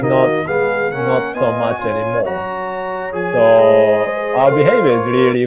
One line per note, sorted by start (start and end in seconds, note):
0.00 0.44 D#3
0.00 0.45 A#3
0.00 0.45 F#4
0.00 0.46 D#5
0.46 0.91 G#3
0.46 0.91 B3
0.46 0.91 G#4
0.46 0.91 F5
0.91 1.33 A#3
0.91 1.36 C#4
0.91 1.34 A#4
0.91 1.34 F#5
1.33 1.77 B3
1.33 1.69 F4
1.33 1.78 D#5
1.33 2.23 G#5
1.69 1.79 F#4
1.79 2.24 C#4
1.79 2.23 F4
1.79 3.57 C#5
2.24 3.12 F#3
2.24 3.12 F#4
2.24 3.14 A#5
3.12 3.35 F3
3.12 4.45 G#4
3.12 3.58 G#5
3.36 3.56 F#3
3.56 4.45 G#3
3.56 5.13 C5
3.56 4.46 D#5
4.46 4.90 A3
4.46 5.35 F4
4.46 4.89 F5
4.89 5.35 A#3
4.89 5.33 C#5
5.13 5.35 A#4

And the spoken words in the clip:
not not so much anymore. So our behavior is really